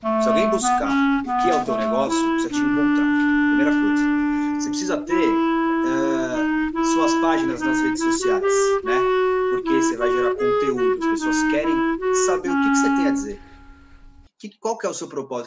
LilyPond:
\new Staff \with { instrumentName = "clarinet" } { \time 4/4 \tempo 4 = 145 a4. b8 cis'4 b4 | a4 e'4 d'2~ | d'1~ | d'16 e'2. dis'8.~ |
dis'16 e'2 dis'4 e'8 fis'16~ | fis'16 g'4 fis'2 e'8. | fis'4 gis'4 fis'8 e'8 dis'4 | e'4 fis'4 cis'2 | }